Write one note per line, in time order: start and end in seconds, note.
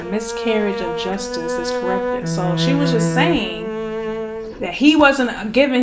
0.00 1.13 A#3
1.14 2.22 B3
2.22 3.35 E3
3.38 4.51 A3